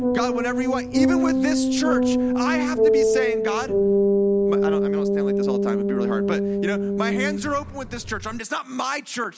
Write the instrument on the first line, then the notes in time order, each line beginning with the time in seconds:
tuba
0.00 B3
0.93 C4
1.83 B3
2.75 A3
3.68 G3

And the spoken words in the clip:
God, whenever you want. Even with this church, I have to be saying, God, I don't, I mean, I don't stand like this all the time. It'd be really hard. But, you know, my hands are open with this church. I'm, it's not my church.